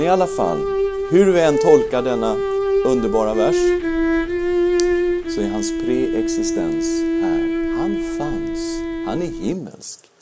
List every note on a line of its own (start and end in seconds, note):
0.00 1.41 G4
1.41 1.89 A4
1.92 3.33 G4
3.33 3.80 F4
3.81 4.27 E4
4.27 5.23 F4
5.24 9.52 E4